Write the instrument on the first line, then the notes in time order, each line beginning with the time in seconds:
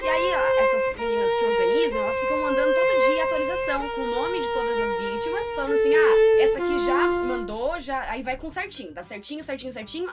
violin
0.00 C5
0.97 A#4
1.91 C5
3.80 A#4
5.66 A4
6.58 F4